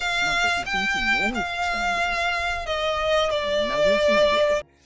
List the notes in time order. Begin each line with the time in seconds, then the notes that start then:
0.00 F5
0.65 G5
1.34 F5
2.66 D#5
3.30 D5